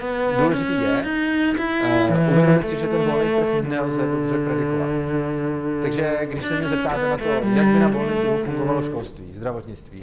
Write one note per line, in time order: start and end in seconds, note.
0.00 0.51 B3
0.51 1.03 C#4
1.03 1.56 D#4
1.57 2.09 E4
2.09 2.61 E3
2.62 3.63 A3
3.63 6.37 D3
6.42 6.63 D4
6.63 6.89 C#4
6.92 7.18 B3
7.19 7.42 A3
7.42 7.93 G3
7.93 8.45 A3
8.46 8.99 D3